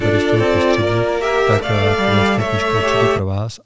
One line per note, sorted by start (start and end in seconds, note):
0.00 0.38 D4
0.00 1.20 F4
0.00 0.80 A4
0.00 1.20 D5
0.38 0.78 C4
0.78 1.58 A#3
0.78 1.61 A#4
1.20 1.57 G4
1.20 1.61 E5
1.57 1.97 A3
1.57 2.77 A4
1.57 2.38 D5
1.57 2.39 F5
1.97 2.37 G3
2.38 3.19 A3
2.38 3.18 C#5
2.38 3.19 E5
2.82 3.19 G4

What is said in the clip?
tady z toho prostředí, tak uh, tuhle je knížka určitě pro vás.